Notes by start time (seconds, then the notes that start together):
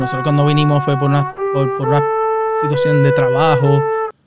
0.00 F#4
1.37 G4
1.82 A4
2.73 B4
3.64 A4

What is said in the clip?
Nosotros cuando vinimos fue por una, por, una situación de trabajo